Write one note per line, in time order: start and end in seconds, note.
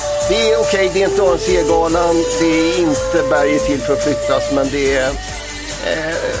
0.00 0.94 D5
0.94 1.37 G4
1.37 1.84 A4
1.87 2.82 B4
2.82 3.77 C5
3.78 4.74 D5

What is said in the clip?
Det är okej, det är inte ANC-galan, det är inte berget till för att flyttas, men det är eh,